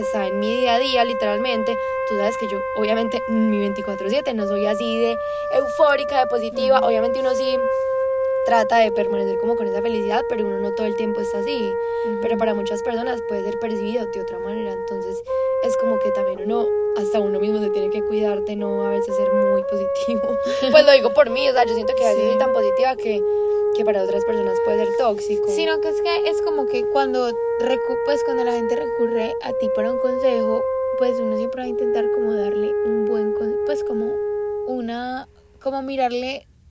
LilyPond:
\new Staff \with { instrumentName = "horn" } { \time 4/4 \tempo 4 = 55 c''1 | d''2 c''2 | ais'1~ | ais'2 c''4 gis'4~ |
gis'4 ais'8 c''8 cis''4. c''16 ais'16 | c''4 gis'4 ais'4 gis'4~ | gis'4 ais'2 c''4~ | c''4 gis'2. | }